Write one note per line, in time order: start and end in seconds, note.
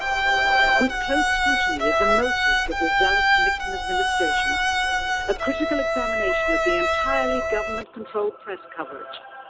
0.00 0.89 G5
0.89 1.78 F#5
1.79 2.22 E5
2.22 2.67 F#5
2.71 3.59 G5
3.59 5.38 F#5
5.39 7.84 E5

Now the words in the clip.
With close scrutiny of the motives of the zealous Nixon administration, a critical examination of the entirely government controlled press coverage,